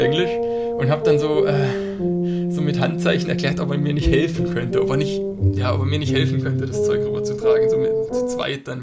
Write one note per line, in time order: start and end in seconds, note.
0.00 1.01 A#3
1.01 1.33 A3
1.33 1.98 G3
1.98 4.00 F3
4.00 4.34 E3
4.37 4.70 F3
4.70 5.37 G3
5.39 6.06 G2
6.06 6.71 C3
6.71 7.39 G#3
7.41 8.08 A3
8.10 8.42 B3